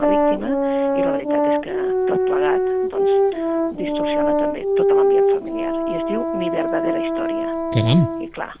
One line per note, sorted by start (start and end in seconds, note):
0.00 0.40 D4
0.43 1.23 C#4
1.23 1.65 D4
1.68 2.93 F#4
2.93 3.32 G4
3.32 3.74 E4
3.76 4.59 D4
4.60 5.40 G4
5.40 8.32 E4